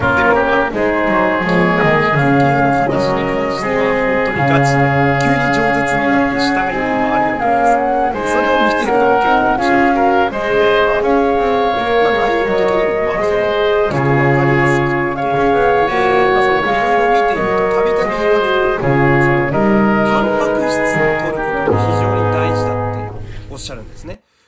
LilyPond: <<
  \new Staff \with { instrumentName = "flute" } { \time 4/4 \tempo 4 = 83 ais'4 c''4 cis''8 dis''8 f''4 | dis''2 f''2~ | f''8. fis''8 gis''4 f''8 fis''8 gis''8.~ | gis''16 fis''4 f''4 dis''4 f''8.~ |
f''4~ f''16 dis''2 cis''8.~ | cis''4 f''4 fis''4 f''4 | dis''2 cis''4 dis''4 | b'4 ais'4 gis'2 | }
  \new Staff \with { instrumentName = "oboe" } { \time 4/4 f'8 g'8 gis'2. | ais'4 gis'2.~ | gis'2.~ gis'16 c''8.~ | c''16 ais'4 gis'8 ais'8 c''4 cis''8.~ |
cis''2~ cis''16 c''4 gis'8.~ | gis'4 cis''2.~ | cis''4 c''4 gis'4 ais'4~ | ais'8 gis'4 g'8 dis'2 | }
  \new Staff \with { instrumentName = "horn" } { \time 4/4 cis'4 dis'4 gis4 cis'4~ | cis'4 c'4 cis'2~ | cis'4~ cis'16 dis'4 cis'4 dis'8.~ | dis'16 cis'8 dis'8 f'8 fis'8 gis'4.~ gis'16~ |
gis'16 ais'2 gis'4 f'8.~ | f'4 gis'4 fis'4 gis'4 | ais'4 gis'8 fis'8 f'4 dis'4~ | dis'4.~ dis'16 cis'16 b2 | }
  \new Staff \with { instrumentName = "double bass" } { \time 4/4 ais4 gis8 fis8 f8 dis8 cis4 | fis4 gis4 cis2~ | cis16 cis'4 c'4 ais4 gis8.~ | gis16 ais8 c'8 cis'4 gis4 cis'8 c'16~ |
c'16 ais8 gis8 fis4 gis4 cis8.~ | cis4~ cis16 cis'16 b8 ais4 gis4 | fis4 gis4 cis4 g4 | gis4 dis4 gis,2 | }
>>